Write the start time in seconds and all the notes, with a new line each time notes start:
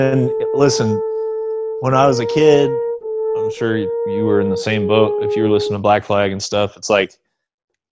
0.00 A4
1.89 A#4
3.01 A4
3.57 A#4
4.66 G#4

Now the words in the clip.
And eh, listen, when I was a kid, I'm sure you- you were in the same boat. If you were listening to Black Flag and stuff, it's like